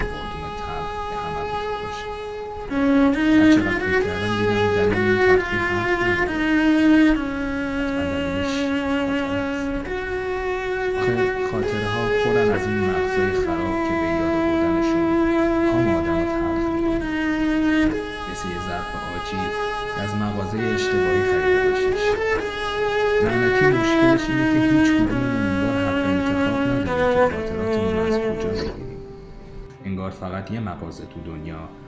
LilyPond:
\new Staff \with { instrumentName = "cello" } { \time 4/4 \tempo 4 = 67 gis'2. cis'8 dis'8 | f'16 fis'16 gis'4 fis'8 f'4 dis'4 | cis'2. fis'4~ | fis'4 gis'4 fis'4 e'4~ |
e'2. dis'4 | gis'2. fis'4~ | fis'8 gis'16 a'16 gis'4 fis'8 e'8 dis'4 | cis'2 b8 a4. | }